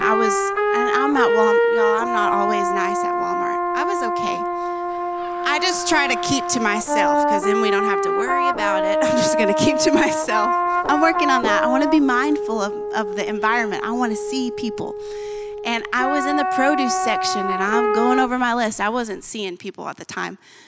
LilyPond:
\new Staff \with { instrumentName = "trombone" } { \time 4/4 \tempo 4 = 105 g'4 gis'4 ais'4. f'8~ | f'1~ | f'1 | d'4 g'4. f'8 dis'4~ |
dis'2 f'4 fis'8 f'8 | dis'4 gis'2.~ | gis'1 | fis'2. gis'4 | }